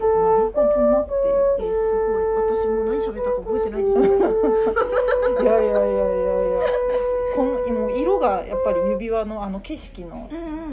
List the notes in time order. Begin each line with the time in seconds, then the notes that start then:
0.00 A4
0.54 D5
1.07 C#5
1.59 A4
3.15 B4
3.45 A4
3.73 G4
4.24 A4
4.78 B4
8.49 C5